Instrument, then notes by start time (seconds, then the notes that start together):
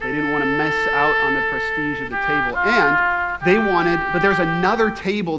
oboe
0.00 A4
2.10 G4
2.53 F4
3.40 G4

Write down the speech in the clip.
They didn't want to mess out on the prestige of the table. And they wanted, but there's another table